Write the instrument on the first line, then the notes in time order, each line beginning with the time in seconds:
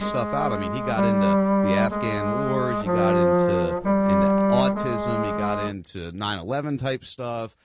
bassoon
0.00 G#3
0.95 G3
1.89 G#3
2.85 F3
3.84 G3
4.74 G#3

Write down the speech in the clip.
stuff out. I mean, he got into the Afghan wars, he got into into autism, he got into 9/11 type stuff.